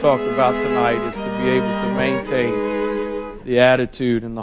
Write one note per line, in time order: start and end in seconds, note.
0.00 1.11 G#3
0.00 1.11 B3
0.00 1.11 G#4
0.00 1.16 E5
1.12 2.25 G3
1.12 2.22 A#3
1.12 2.24 A#4
1.12 1.95 D#5
1.95 2.23 C#5
2.22 3.37 G#3
2.22 3.34 D#4
2.22 3.36 G#4
2.22 3.36 B4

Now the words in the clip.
talked about tonight is to be able to maintain the attitude and the